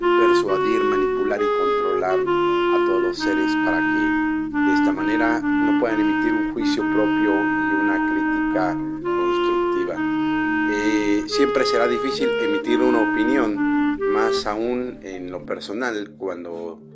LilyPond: \new Staff \with { instrumentName = "clarinet" } { \time 4/4 \tempo 4 = 133 f'4 fis'2 gis'4~ | gis'8 fis'8 f'2 dis'4~ | dis'2 d'4 dis'4 | d'4 dis'4. d'8 dis'4~ |
dis'1 | f'2 dis'2~ | dis'4 gis'2 ais'4 | dis'2 d'4 g'4 | }